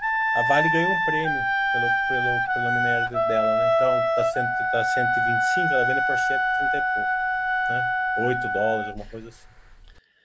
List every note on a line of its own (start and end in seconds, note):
0.00 1.23 A5
1.23 2.46 G5
2.46 3.08 F#5
3.13 4.32 E5
4.32 8.96 F#5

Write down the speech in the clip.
a Vale ganha um prêmio pelo, pelo, pelo minério dela, né? Então tá, cento, tá 125, ela vende por 130 e pouco, né? 8 dólares, alguma coisa assim.